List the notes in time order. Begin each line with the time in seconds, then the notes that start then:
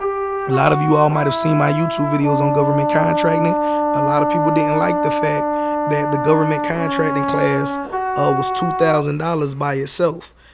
0.00 G4
0.52 F#4
1.13 E4
2.22 D4
6.76 C#4
7.92 F#4